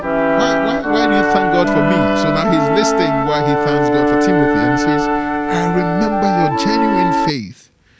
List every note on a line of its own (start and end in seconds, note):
0.00 0.81 E3
0.00 0.83 C#4
0.00 0.81 G4
0.00 0.83 E5
0.81 1.63 D3
0.81 2.44 D4
0.81 1.62 F#4
0.81 1.62 F#5
1.62 2.44 G3
1.62 2.43 B4
1.62 3.24 E5
2.43 3.25 A3
2.43 3.25 C#4
2.43 7.29 A4
3.24 5.70 D3
3.24 6.46 D4
3.24 6.08 F#5
5.71 6.52 D4
6.09 6.50 G5
6.46 7.28 E4
6.46 7.30 A5
6.53 7.30 C#4